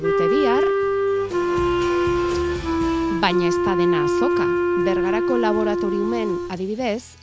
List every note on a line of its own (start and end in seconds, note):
0.00 1.30 G4
1.30 2.60 F4
2.61 3.25 E4
3.25 6.50 F4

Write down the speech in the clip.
dute bihar, baina ez da dena azoka. Bergarako laboratoriumen adibidez,